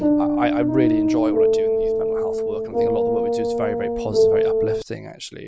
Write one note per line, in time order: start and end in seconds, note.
0.00 0.67 D4
0.67 1.32 D#4
1.32 2.70 A3
2.72 4.10 A#3
4.12 4.81 A3